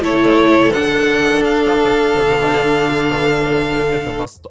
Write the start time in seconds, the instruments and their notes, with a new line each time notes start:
0.00 cello A3, viola E4, violin A4 C#5
0.72 viola D4, cello D4, violin F#5
1.44 violin F5
2.14 cello D3